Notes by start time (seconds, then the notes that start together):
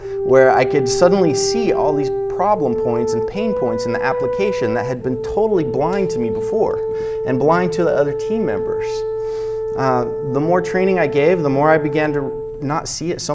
0.00 G4
2.52 A4
3.33 B4
5.00 A4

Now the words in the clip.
where I could suddenly see all these problem points and pain points in the application that had been totally blind to me before and blind to the other team members. Uh, the more training I gave, the more I began to not see it so